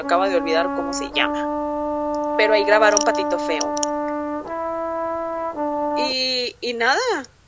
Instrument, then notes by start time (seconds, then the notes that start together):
trombone
0.00 C#4
1.11 D4
4.45 E4
5.55 D4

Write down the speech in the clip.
acaba de olvidar cómo se llama. Pero ahí grabaron Patito Feo. Y, y nada,